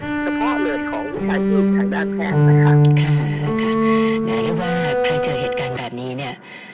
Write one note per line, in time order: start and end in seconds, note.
0.00 1.15 D4
1.17 2.31 G3
2.31 3.46 D3
3.46 4.60 A3
4.60 5.75 B3